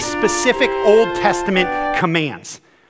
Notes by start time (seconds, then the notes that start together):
0.00 D4 F4 D5 A#5
0.50 E4 G4 C5
1.00 F4 A5
1.51 B3 D4 D5 G5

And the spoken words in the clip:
specific Old Testament commands.